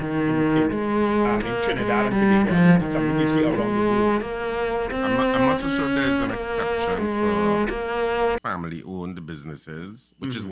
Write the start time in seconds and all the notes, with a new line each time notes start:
0.00 D#3
0.70 G#3
1.41 A#3
1.78 G#3
2.11 G3
2.50 F3
2.80 D#3
3.56 G#3
4.21 A#3
4.91 C4
5.60 C#4
6.29 A#3
6.97 G#3
7.69 A#3